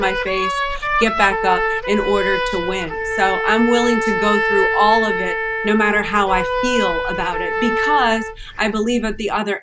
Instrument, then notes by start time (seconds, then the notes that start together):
oboe
0.00 B4
0.25 C#5
0.81 D5
1.05 E5
1.30 A4
1.83 B4
2.89 A4
6.27 B4
7.32 A4